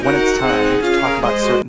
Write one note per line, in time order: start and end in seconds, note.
0.00 0.39 D#4
0.00 0.42 F#4
0.00 0.41 A#4
0.00 0.81 F#5
0.39 0.79 C4
0.39 0.82 D#4
0.39 1.02 G#4
0.81 1.21 C#4
0.81 1.02 F4
0.81 1.22 F5
1.03 1.44 G#4
1.03 1.23 A#4
1.22 1.62 G#3
1.22 1.62 C5
1.22 1.62 D#5
1.44 1.62 F#4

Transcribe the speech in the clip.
when it's time to talk about certain